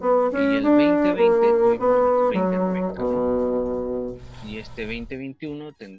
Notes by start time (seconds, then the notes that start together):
0.00 B3
0.32 C#4
0.62 D4
1.16 A#3
1.79 B3
2.33 F#3
2.96 B2